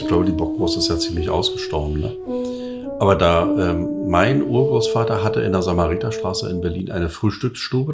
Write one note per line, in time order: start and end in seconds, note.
0.00 0.57 D#4
0.57 1.14 E4
1.16 2.26 F#4
2.26 2.83 B3
2.83 3.39 C#4
3.40 4.52 D4
4.52 6.78 A3